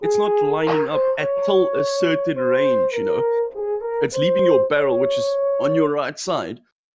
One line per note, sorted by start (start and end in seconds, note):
0.01 0.59 G#4
0.59 0.88 A#4
0.92 1.18 C5
1.18 2.35 C#5
2.35 2.92 C5
2.92 3.51 A#4
3.55 3.80 G#4
3.80 4.10 A#4
4.12 4.71 C5
4.73 5.90 C#5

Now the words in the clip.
It's not lining up at a certain range you know. It's leaving your barrel which is on your right side